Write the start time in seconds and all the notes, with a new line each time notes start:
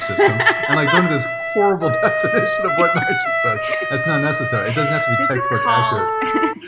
0.00 E5
1.81 D#5
2.66 E5
2.95 F#5
3.25 E5
3.55 D#5
4.75 E5
5.36 C#5
5.96 A4